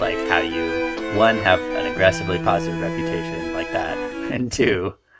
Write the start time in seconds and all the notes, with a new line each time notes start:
0.00 C4 E4 A4 E5
0.25 F#5
0.49 B3 B4 G5
0.94 A3 C5 F#5
1.45 B3 D#4 B4
1.69 G5
1.93 E3 E4
2.44 G#5
3.42 E4
3.86 B3 D4
4.12 C#4 E4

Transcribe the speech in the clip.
like how you one have an aggressively positive reputation like that and two